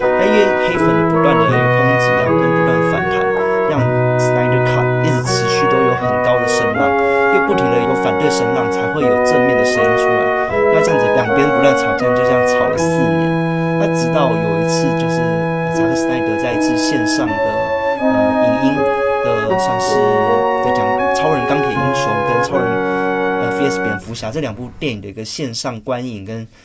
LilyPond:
<<
  \new Staff \with { instrumentName = "trumpet" } { \time 4/4 \tempo 4 = 80 b'4. cis''8 dis''4 cis''4~ | cis''4 b'2 cis''4 | dis''4 f''4 fis''2 | dis''2 e''8 gis''8 fis''4 |
dis''4 gis''2.~ | gis''2. a''4 | gis''2 ais''2 | gis''2 fis''2 | }
  \new Staff \with { instrumentName = "horn" } { \time 4/4 fis'4 gis'8 ais'8 b'2 | ais'4 fis'2 ais'4 | b'8 ais'8 gis'4 ais'2 | fis'2 b'4 cis''4 |
b'1~ | b'2. cis''4 | dis''4 cis''2.~ | cis''8 gis'8 cis''8 b'8 ais'2 | }
  \new Staff \with { instrumentName = "trombone" } { \time 4/4 dis'4 e'4 fis'4 gis'4 | fis'8 e'8 dis'2 fis'4~ | fis'4 cis'2. | b4 fis'4 e'8 dis'8 cis'4 |
fis'4 e'2.~ | e'1 | dis'4 gis'4 fis'2~ | fis'4 f'4 cis'2 | }
  \new Staff \with { instrumentName = "tuba" } { \time 4/4 b4 e4 b,4 e4 | fis4 b,2 fis4 | b4 cis'4 fis2 | b4 ais4 gis4 ais4 |
b4 e2.~ | e4 e'4 dis'4 cis'4 | c'4 cis'4 fis8 gis8 ais8 b8 | cis'4 cis4 fis2 | }
>>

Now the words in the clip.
那因为黑粉的不断的一个抨击啊，跟不断反弹，让 Snyder Cut 一直持续都有很高的声浪，又不停的有反对声浪，才会有正面的声音出来。那这样子两边不断吵架，就这样吵了四年。那直到有一次，就是查克·斯奈德在一次线上的呃影音的，算是在讲超人、钢铁英雄跟超人 呃 VS 蝙蝠侠这两部电影的一个线上观影跟